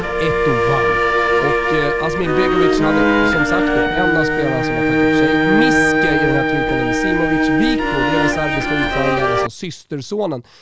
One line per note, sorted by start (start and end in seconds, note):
0.00 2.22 A#3
0.00 2.22 F4
0.00 2.23 A#4
0.00 2.24 D5
2.23 2.51 B3
2.23 3.34 D#4
2.23 2.80 F#4
2.23 2.80 D#5
2.53 2.76 A#3
2.76 3.32 G#3
2.76 3.33 B4
2.82 3.64 F5
3.33 3.89 A#3
3.33 3.91 D4
3.33 8.89 A#4
3.64 4.45 F#5
3.89 6.67 D#3
3.89 7.78 D#4
4.45 7.78 G5
6.70 7.81 D#4
7.78 8.35 D4
7.78 8.34 F4
7.78 8.31 A#5
8.31 8.61 D#4
8.31 8.63 D#4
8.31 9.42 G5
8.62 8.90 D4
8.62 8.90 F4
8.90 9.18 C4
8.90 9.46 G4
8.90 9.18 D#5
9.20 9.47 A#3
9.20 9.47 D5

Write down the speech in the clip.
Eto vam. Och eh, Asmir Begovic, han är som sagt då en av spelarna som har tackat för sig. Miske i den här tweeten är Misimovic. Viko, det är den serbiska ordföranden, alltså systersonen